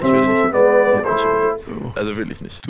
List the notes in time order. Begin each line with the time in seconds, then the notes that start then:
0.00 C4 G4 E5
0.25 A4
0.50 G#3 B3 B4 D5
1.04 A3 E4 A4 C5